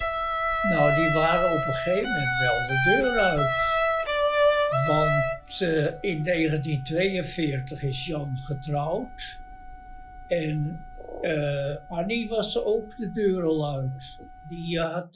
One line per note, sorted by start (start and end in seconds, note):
0.00 2.02 E5
2.04 2.68 F#5
2.68 3.02 G5
3.03 3.36 F#5
3.37 4.04 E5
4.06 4.72 D5
4.72 5.39 E5
5.39 14.83 F#5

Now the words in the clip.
Nou, die waren op een gegeven moment wel de deur uit. Want in 1942 is Jan getrouwd. En Annie was ook de deur al uit. Die had